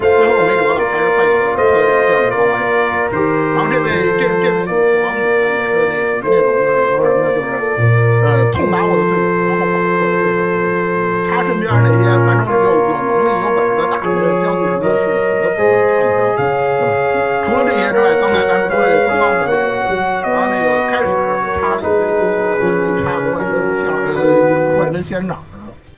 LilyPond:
<<
  \new Staff \with { instrumentName = "trumpet" } { \time 4/4 \tempo 4 = 77 f''4 d''4 dis''4 d''4 | c''2 d''2 | c''4 d''2 c''4~ | c''2. ais'4 |
cis''2. dis''4~ | dis''4 f''2 fis''4 | f''4 fis''4 dis''4 cis''4 | b'2 ais'4 b'4 | }
  \new Staff \with { instrumentName = "horn" } { \time 4/4 c''4 ais'4 c''4 ais'4~ | ais'4 a'4 ais'2 | c''4. ais'16 a'16 ais'4 a'4~ | a'2. f'4 |
ais'2 cis''2 | c''4 cis''2.~ | cis''2~ cis''8 b'4 ais'8 | gis'2 fis'2 | }
  \new Staff \with { instrumentName = "trombone" } { \time 4/4 f'1 | g'4 f'2.~ | f'1~ | f'2. cis'4 |
f'2 gis'4 ais'4 | gis'2. ais'4 | b'8 gis'8 fis'2~ fis'8. e'16 | dis'4 cis'2 b4 | }
  \new Staff \with { instrumentName = "tuba" } { \time 4/4 a4 ais4 a4 ais4 | dis4 f4 ais2 | a4 ais4 ais,4 f4~ | f2. ais,4 |
ais2 f4 fis4 | gis4 cis4 cis'8 b8 ais8 fis8 | gis8 cis'8 ais8 fis8 b4 fis4 | gis8 fis8 f8 cis8 fis4 dis4 | }
>>